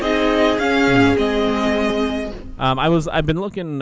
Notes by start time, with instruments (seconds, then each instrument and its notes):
0.00 cello C4, viola D#4, violin G#4 D#5
0.58 cello C#4, viola C#4, violin F5
1.16 cello G#3, viola C4, violin D#5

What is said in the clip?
no. um, I was. I've been looking.